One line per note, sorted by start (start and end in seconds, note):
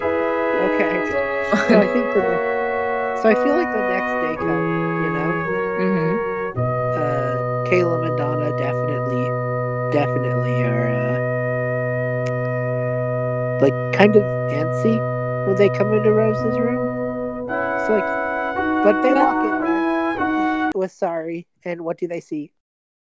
0.00 0.55 E4
0.00 2.15 G#4
0.00 1.09 B4
0.00 3.24 E5
0.55 1.09 D#4
1.10 1.64 C#4
1.10 3.29 C#5
1.64 2.19 B3
2.15 3.28 A#3
2.15 4.34 F#4
3.28 4.37 B3
3.28 5.44 B4
3.28 4.36 D#5
4.36 5.44 E3
4.36 5.46 G#4
4.36 6.54 C#5
5.44 6.53 F#3
5.44 17.46 F#4
5.44 6.53 A#4
6.55 16.37 B2
6.55 20.72 B4
6.55 17.46 D#5
16.38 17.47 B3
17.47 18.56 C#4
17.47 18.55 E4
17.47 19.65 F#5
18.55 19.62 D#4
18.55 19.60 F#4
19.60 20.15 E4
19.60 20.16 E4
19.60 20.18 G#5
20.17 20.72 D#4
20.17 20.72 F#4
20.17 20.72 F#5